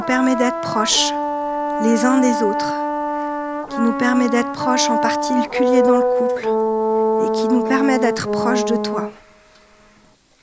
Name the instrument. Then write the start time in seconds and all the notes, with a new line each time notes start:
trombone
0.00 E4
0.94 D4
3.67 C#4
4.57 D4
5.52 B3
6.40 A3
8.21 G#3